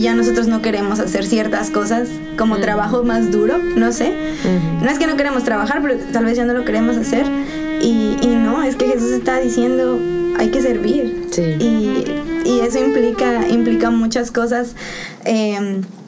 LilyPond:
\new Staff \with { instrumentName = "viola" } { \time 4/4 \tempo 4 = 137 f'4 dis'2.~ | dis'2. f'4~ | f'4 dis'4 cis'2~ | cis'2. dis'4 |
cis'4 dis'4 cis'2 | gis'8 fis'8 f'2.~ | f'2 dis'8 d'8 c'8 d'8 | e'8 g'8 a'4 g'8 f'8 e'4 | }